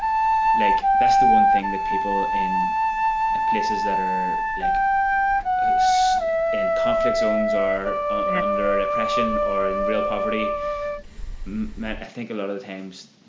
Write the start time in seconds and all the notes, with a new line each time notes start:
0.00 A5
0.81 G5
1.61 A5
4.61 G5
5.43 F#5
6.19 E5
7.83 D5